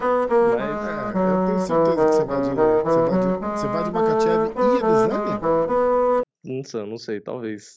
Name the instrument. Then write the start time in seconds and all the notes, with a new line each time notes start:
bassoon
0.00 B3
0.29 A#3
0.58 G#3
1.13 F#3
1.68 E3
1.95 D#3
2.27 C#3
2.55 D#3
2.83 E3
3.10 F#3
3.41 G#3
3.92 A3
4.55 B3
4.80 A3
5.10 G#3
5.41 E3
5.67 B3